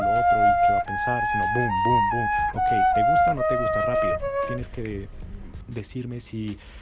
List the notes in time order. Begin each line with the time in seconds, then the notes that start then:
0.00 F5
0.86 G#5
1.69 A#5
2.10 G#5
2.55 F#5
2.93 F5
3.36 D#5
4.19 C#5